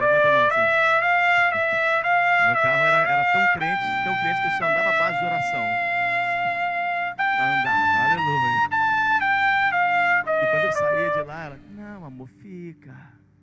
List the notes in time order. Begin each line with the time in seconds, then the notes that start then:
0.00 D5
0.50 E5
1.01 F5
1.51 E5
2.03 F5
2.54 E5
3.05 F5
3.60 G5
4.61 E5
5.09 F5
7.17 G5
7.65 A5
8.17 A#5
8.71 A5
9.20 G5
9.71 F5
10.26 D#5
10.75 D5